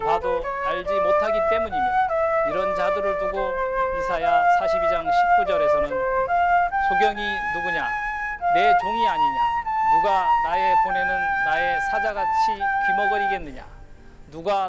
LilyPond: \new Staff \with { instrumentName = "flute" } { \time 4/4 \tempo 4 = 143 a'8 b'8 cis''4 d''4 e''4 | fis''4 e''4 d''2 | c''2 f''4 e''4 | f''4 d''4 c''4 f''4 |
g''4 gis''2. | f''4 ais''2 a''4 | ais''4 a''4 g''2~ | g''4 a''4 g''2 | }